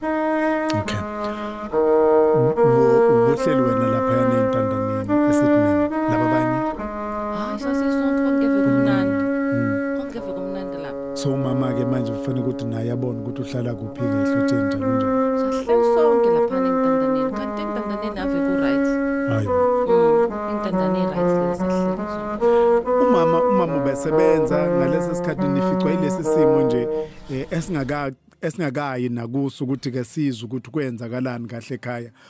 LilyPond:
\new Staff \with { instrumentName = "bassoon" } { \time 4/4 \tempo 4 = 71 dis'4 gis4 dis4 ais4 | c'2 d'4 dis'4 | gis4 cis'2. | cis1~ |
cis8 cis'4 c'4 ais4 c'8~ | c'8 gis4 cis'4. b8 ais8 | gis8 fis8 f8 fis8 gis8 ais8 b4 | cis8 dis8 f4 fis4 dis4 | }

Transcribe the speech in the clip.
Okay. Wo ubohleli wena lapha yana entandaneni eSydney. Laba abanye hayi sasisonke kwangeve kumnandi. Kwangeve kumnandi lapha. So umama ke manje kufanele ukuthi naye yabona ukuthi uhlala kuphi ke ehlotsheni njalo njalo. sahleli sonke lapha entandaneni kanti entandaneni ave ku right Hayibo. mm. Intandane right lezi sahleli kuzona umama umama ubesebenza ngalesi sikhathi nificwa ilesi simo nje eh, esingaka esingakayi nakuso ukuthi ke sizwe ukuthi kwenzakalani kahle ekhaya.